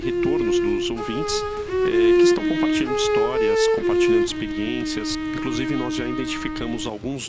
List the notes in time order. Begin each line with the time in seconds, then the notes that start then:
0.02 F4
0.96 G#4
1.68 F#4
1.91 F4
2.37 D#4
2.85 G#4
3.32 A4
3.81 F4
4.30 D#4